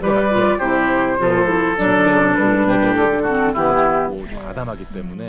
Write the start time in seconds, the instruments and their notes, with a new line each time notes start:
0.00 bassoon G3, clarinet G4, oboe B4, flute D5
0.30 clarinet F4
0.58 bassoon C3, clarinet E4, oboe G4, flute C5
1.17 bassoon F3, clarinet F4, oboe A4
1.45 clarinet E4
1.77 bassoon F#3, clarinet D4, flute D5
2.35 bassoon G3, flute B4
2.67 oboe G4
2.94 bassoon D3, flute A4
3.22 clarinet C4, oboe F#4
3.53 bassoon E3, clarinet B3, oboe E4, flute G4